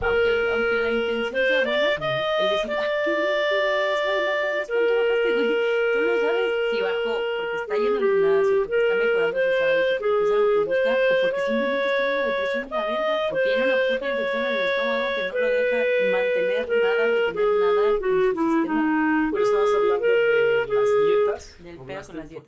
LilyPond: \new Staff \with { instrumentName = "clarinet" } { \time 4/4 \tempo 4 = 90 ais'2 c''8 d''8 dis''4 | d''2. ais'4~ | ais'2.~ ais'8 gis'8 | g'4 ais'4 c''4 gis'4 |
c''4 cis''2 dis''4 | c''4 cis''2 b'4~ | b'4 ais'4 gis'4 fis'8 e'8 | dis'4 gis'4 ais'4 gis'4 | }